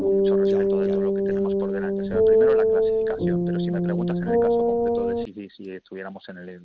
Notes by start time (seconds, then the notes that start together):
0.00 G3
2.12 A3
3.20 F3
4.26 A#3